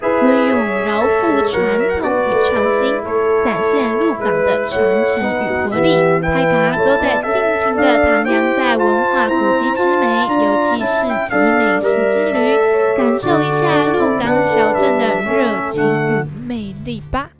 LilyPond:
<<
  \new Staff \with { instrumentName = "trumpet" } { \time 4/4 \tempo 4 = 118 e''2. fis''8 e''16 fis''16 | d''2 cis''2~ | cis''16 b'4 fis''2 e''8.~ | e''16 g''4 a''4 e''4 f''8.~ |
f''16 g''4 a''4 ais''4 a''8.~ | a''16 ais''4 a''8 g''8 f''4 e''8.~ | e''2 d''2 | fis''4 e''2 fis''4 | }
  \new Staff \with { instrumentName = "horn" } { \time 4/4 b'4 cis''2. | b'2 a'2~ | a'16 b'4 cis''4 b'8 fis'8 g'8.~ | g'16 b'4 cis''8 d''8 e''4 d''8.~ |
d''16 c''2.~ c''8.~ | c''16 d''4 e''4 d''4.~ d''16~ | d''4 cis''4 a'2 | b'2 a'2 | }
  \new Staff \with { instrumentName = "trombone" } { \time 4/4 gis'2 a'4 ais'4 | fis'4 e'2.~ | e'2~ e'16 dis'4 b8.~ | b16 e'2 a'4.~ a'16~ |
a'16 g'4 f'4 c'4 f'8.~ | f'4~ f'16 e'4 a'4 ais'8.~ | ais'16 a'4~ a'16 g'8 fis'4. e'8 | d'2 cis'4 a4 | }
  \new Staff \with { instrumentName = "tuba" } { \time 4/4 e'4 cis'4 a8 gis8 fis4 | b8 a8 gis4 a2~ | a16 gis4 a4 b4 e8.~ | e4~ e16 a8 b8 cis'4 d'8.~ |
d'16 e'4 f'4 e'4 f'8.~ | f'16 d'4 cis'4 d'4 g8.~ | g16 a4.~ a16 d4 d'8 c'8 | b8 a8 g4 a4 d4 | }
>>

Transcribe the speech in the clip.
内容饶富传统与创新，展现鹿港的传承与活力。大家都得尽情的徜徉在文化古迹之美，尤其市集美食之旅，感受一下鹿港小镇的热情与魅力吧。